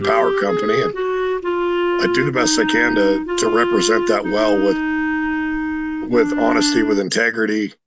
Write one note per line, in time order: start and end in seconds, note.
0.00 0.45 G4
0.45 0.92 G#4
0.93 1.40 F#4
1.42 2.32 F4
2.32 3.25 D#4
3.25 4.18 F4
4.21 6.09 D#4
6.09 7.01 D4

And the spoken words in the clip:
power company and I do the best I can to to represent that well with with honesty, with integrity,